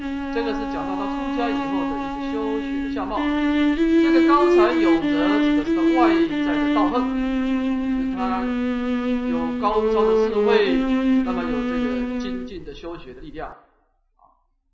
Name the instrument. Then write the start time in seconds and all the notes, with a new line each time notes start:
viola
0.00 C#4
3.16 D4
3.77 E4
4.37 F4
4.70 E4
5.01 D4
5.66 E4
6.30 D4
6.92 C4
8.17 B3
9.71 A3
10.30 G#3
10.64 C4
11.24 B3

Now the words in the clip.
这个是讲到他出家以后的一个修学的相貌。这个高才永泽指的是他外在的道行，就是他有高超的智慧，那么有这个精进的修学的力量啊。